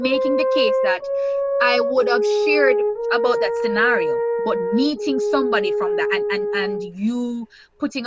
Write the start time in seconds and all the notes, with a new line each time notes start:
0.00 C5
0.99 C#5
1.97 G#4
2.95 A#4
4.95 G#4